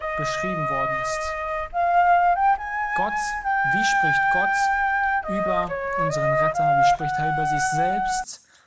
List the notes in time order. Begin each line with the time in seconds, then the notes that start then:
0.00 D#5
1.72 F5
2.35 G5
2.57 G#5
3.43 G5
5.23 D#5
5.68 C#5
6.09 D#5
6.53 F5
6.97 F#5